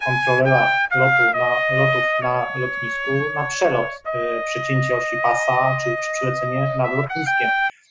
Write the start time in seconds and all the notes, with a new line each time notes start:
0.00 G#5
0.44 G5
0.90 F5
1.33 D#5
2.21 C#5
4.05 D#5
6.83 E5
7.09 F#5
7.26 G5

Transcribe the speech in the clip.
kontrolera lotu na, lotów na lotnisku na przelot, y, przecięcie osi pasa czy, czy przylecenie nad lotniskiem.